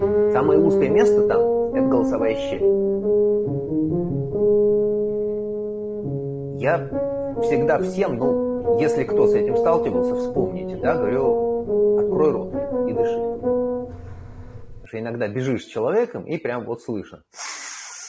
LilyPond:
\new Staff \with { instrumentName = "tuba" } { \time 4/4 \tempo 4 = 139 gis4 g4 gis4 ais4 | c'4 cis'4 g4 gis4 | cis8 dis8 f8 cis8 gis2~ | gis2 cis2 |
cis'4 ais4 fis4 b4 | ais4 gis4 ais4 b4 | fis4 b4 ais4 gis4 | fis4 cis'8 b8 ais4 b4 | }